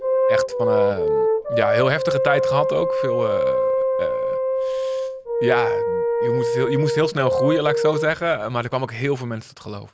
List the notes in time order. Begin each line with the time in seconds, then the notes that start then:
0.00 C5
0.48 B4
0.94 A4
1.44 D5
1.94 C5
5.25 A#4
7.16 C5
7.64 A#4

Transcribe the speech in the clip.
echt van, ja, heel heftige tijd gehad ook. Veel, ja, je moest, heel, je moest heel snel groeien, laat ik zo zeggen. Maar er kwam ook heel veel mensen tot geloof.